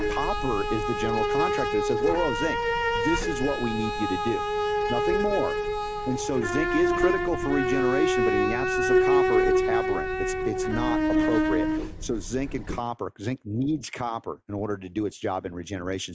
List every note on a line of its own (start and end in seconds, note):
0.00 2.14 G#4
2.15 3.22 A#4
3.22 6.42 G#4
6.42 7.49 F4
7.50 10.70 F#4
10.70 11.78 D#4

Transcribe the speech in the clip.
Copper is the general contractor that says, whoa, whoa, zinc, this is what we need you to do. Nothing more. And so zinc is critical for regeneration, but in the absence of copper, it's aberrant. It's it's not appropriate. So zinc and copper, zinc needs copper in order to do its job in regeneration.